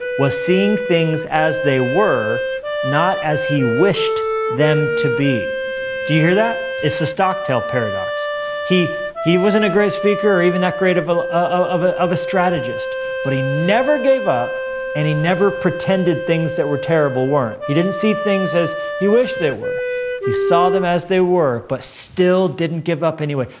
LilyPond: \new Staff \with { instrumentName = "clarinet" } { \time 4/4 \tempo 4 = 92 b'2 c''2 | d''4 c''8 ais'8 a'4 ais'4 | c''2. d''4~ | d''2 e''4 d''4~ |
d''4 c''2.~ | c''1~ | c''2. d''4~ | d''4. c''8 b'4 g'4 | }